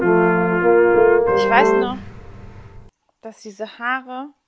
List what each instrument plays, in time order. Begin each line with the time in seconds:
0.00 tuba F3, trombone A3, trumpet F4, horn F4
0.61 trombone A#3, tuba A#3
0.95 tuba A3
1.26 tuba G3, horn G4, trumpet C5
1.56 trombone A3